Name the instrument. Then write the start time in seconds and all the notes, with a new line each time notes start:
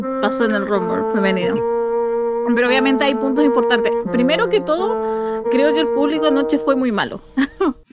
bassoon
0.00 C4
0.73 A3
1.40 A#3
2.65 A3
3.34 A#3
4.04 F3
4.77 A3
5.42 A#3
6.12 D#3